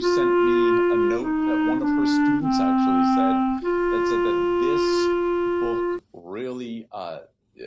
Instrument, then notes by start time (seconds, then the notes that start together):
clarinet
0.00 F4
1.20 D#4
1.80 D4
2.40 C4
3.61 F4